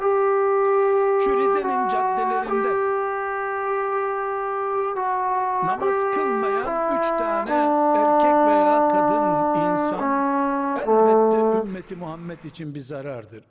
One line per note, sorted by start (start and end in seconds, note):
0.00 1.63 G4
1.63 2.46 F#4
2.48 4.95 G4
4.95 5.79 F#4
5.80 6.64 G4
6.65 7.47 E4
7.47 9.97 D4
9.98 10.82 C#4
10.83 11.66 A3